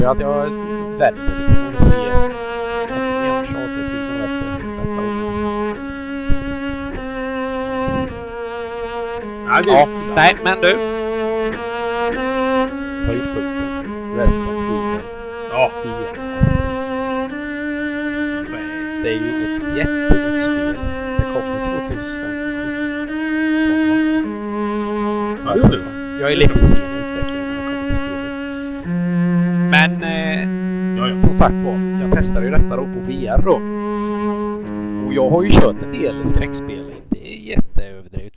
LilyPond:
\new Staff \with { instrumentName = "cello" } { \time 4/4 \tempo 4 = 52 gis4 cis'8 b8 ais8 c'8 cis'4 | gis4 cis'4 c'4 ais4 | gis4 a4 ais8 c'8 cis'4 | gis4 ais4 c'4 d'4 |
dis'4 d'4 c'4 d'4 | dis'4 gis4 cis'2~ | cis'4 f4 fis2~ | fis4 gis4 gis,4 cis4 | }